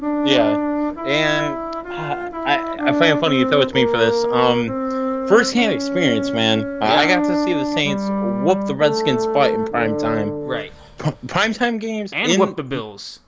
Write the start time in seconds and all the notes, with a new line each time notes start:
0.00 D4
0.96 E4
1.84 F4
2.31 E4
2.78 D4
3.23 C4
3.73 A#3
4.65 C4
5.54 C#4
6.91 D4
7.83 G3
8.77 A3
9.70 D3